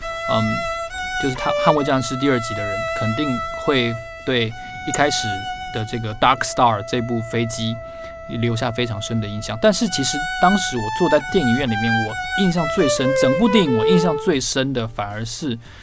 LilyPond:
\new Staff \with { instrumentName = "violin" } { \time 4/4 \tempo 4 = 134 e''2 fis''4 d''4 | e''1~ | e''2 fis''2~ | fis''2 e''2~ |
e''1~ | e''2 fis''2 | a''4 fis''4 g''4 fis''4 | e''8 d''8 c''4 b'8 a'4. | }